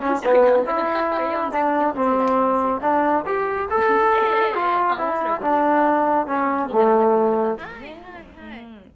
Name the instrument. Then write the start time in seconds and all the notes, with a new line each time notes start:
trombone
0.00 C#4
0.24 B3
0.66 E4
1.51 D4
1.95 C4
2.81 D4
3.25 G4
3.70 A4
4.54 F4
4.97 E4
5.41 D4
6.26 C#4
6.72 A3